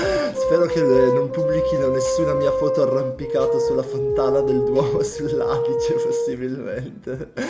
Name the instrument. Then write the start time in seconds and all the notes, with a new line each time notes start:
horn
0.00 D5
0.34 C5
0.64 B4
1.28 C5
3.20 A#4
3.83 G#4
5.11 A#4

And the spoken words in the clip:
Spero che eh, non pubblichino nessuna mia foto arrampicato sulla fontana del Duomo sull'Adice, possibilmente.